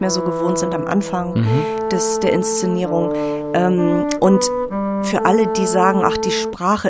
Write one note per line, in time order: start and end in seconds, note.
0.00 1.40 E3
1.44 2.82 A3
2.82 3.75 D3
3.75 4.20 D4
4.20 4.67 B3
4.69 5.15 G3
5.15 6.53 A3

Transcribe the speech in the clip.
mehr so gewohnt sind am Anfang mhm. des, der Inszenierung. Ähm, und für alle, die sagen, ach, die Sprache